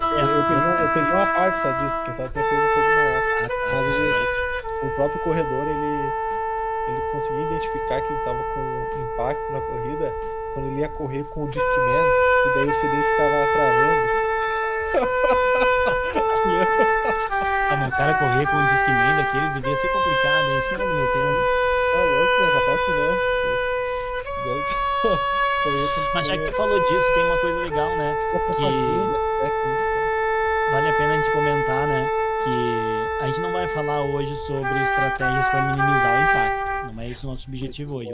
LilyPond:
\new Staff \with { instrumentName = "oboe" } { \time 4/4 \tempo 4 = 52 e'2 a'4 b'4 | a'1~ | a'2 b'4 a'4~ | a'4 b'4 a'4 g'8 fis'8 |
g'4 c''4 b'2~ | b'4 cis''2 b'4 | a'1~ | a'2 g'8 fis'8 g'4 | }